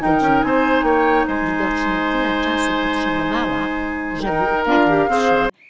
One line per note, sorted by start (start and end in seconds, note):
0.00 0.21 D#4
0.00 4.67 D#4
0.00 0.46 A#4
0.00 0.42 G5
0.21 0.42 C#4
0.42 0.82 C4
0.42 0.85 C5
0.42 0.83 G#5
0.82 1.24 A#3
0.82 1.26 C#5
0.82 1.25 G5
1.26 4.23 G#3
1.26 4.22 C5
1.26 4.21 G#5
4.21 4.66 D#4
4.21 5.09 A#4
4.21 4.64 G5
4.64 5.08 D4
4.64 4.88 F4
4.64 5.48 F5
4.88 5.08 G4
5.08 5.50 C4
5.08 5.50 G#4
5.08 5.50 C5